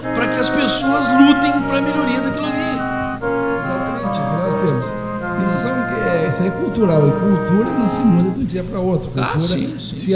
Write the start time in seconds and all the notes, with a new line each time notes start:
0.00 C4 D#4 G#4 D#5
0.40 F#4
0.79 C#4 F4 F5
1.57 F#3 A#4 D#5
2.40 G#3 C4 G#4
2.77 F#4
3.20 A#3 C#4 F4 C#5
3.59 G#3 C4
4.00 G3 A#3 D#4
4.41 D#3 G3
4.79 G#3 C5
5.20 F3 F4
5.98 C#3
6.04 A#4
6.77 D#3 G3 D#4
7.59 G#2 C4 G#4